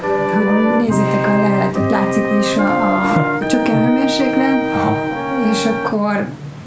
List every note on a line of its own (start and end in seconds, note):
0.00 0.86 G3
0.00 0.43 D4
0.00 0.85 B4
0.00 0.86 D5
0.49 0.62 D#4
0.62 0.83 D4
0.87 1.72 C3
0.87 1.73 D#4
0.87 1.72 G4
0.87 1.73 C5
1.72 2.54 C4
1.72 2.57 G4
1.72 2.99 C5
1.72 2.57 D#5
2.54 3.39 D4
2.54 3.40 F4
2.54 3.41 F5
3.01 5.93 A#4
3.40 5.09 D#4
3.40 5.10 D#4
3.40 5.93 G5
5.10 5.93 A#3
5.10 5.93 C#4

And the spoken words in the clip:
hogy nézzétek a leheletet, látszik is a, a, a csökkenő hőmérséklet, és akkor